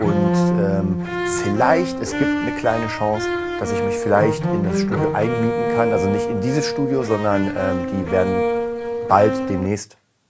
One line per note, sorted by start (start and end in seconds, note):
0.03 1.05 F3
1.05 1.54 F4
1.54 2.07 C4
2.11 2.62 D4
2.62 3.13 D#4
3.13 3.63 F4
3.63 4.15 A#3
4.19 4.42 D#3
4.42 4.67 F3
4.67 4.93 G3
4.95 5.21 D#3
5.22 7.05 A#3
7.07 7.30 D#4
7.30 7.54 D4
7.54 8.07 C4
8.07 9.11 A#3
9.15 9.66 C4